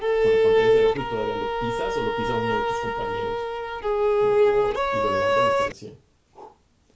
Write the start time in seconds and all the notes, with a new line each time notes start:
0.00 A4
0.96 A#4
3.81 G#4
4.74 C#5